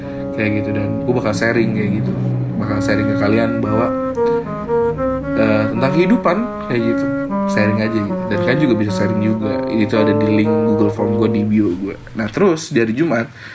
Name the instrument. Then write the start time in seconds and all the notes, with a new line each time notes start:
bassoon
0.00 C#3
2.60 C#4
3.63 C4
4.14 A#3
4.44 G#3
4.66 A#3
4.96 C4
5.21 C#4
5.74 F#3
6.24 G#3
6.76 C#4
7.28 G3
7.82 G#3
8.08 F#3
8.31 F3
8.86 F#3
9.38 C3
9.91 D3
10.42 D#3
10.95 A#2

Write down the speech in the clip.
Kayak gitu dan gue bakal sharing kayak gitu. Bakal sharing ke kalian bahwa uh, tentang kehidupan kayak gitu. Sharing aja gitu. Dan kalian juga bisa sharing juga. Itu ada di link Google Form gue di bio gue nah terus dari Jumat